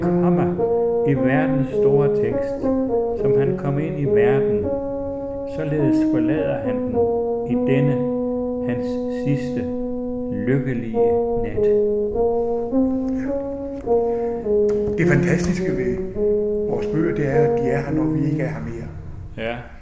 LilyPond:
\new Staff \with { instrumentName = "tuba" } { \time 4/4 \tempo 4 = 104 f4 ais4 c'4 gis4 | cis'8 c'8 ais8 gis8 fis4 gis4 | cis'2 dis'4 cis'8 b8 | ais4 b2.~ |
b2. ais4 | gis4 ais4 c'4 cis'4 | ais4 gis4 f4 fis4 | gis2 ais4 dis4 | }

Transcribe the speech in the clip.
komma i verdens store tekst, som han kom ind i verden. Således forlader han den i denne hans sidste lykkelige nat. Ja. Det fantastiske ved vores bøger, det er, at de er her, når vi ikke er her mere. Ja.